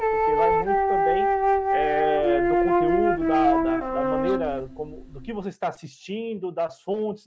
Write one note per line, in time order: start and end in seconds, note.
0.00 0.63 A4
0.65 2.22 G4
2.22 3.16 F4
3.18 3.80 E4
3.80 4.43 C4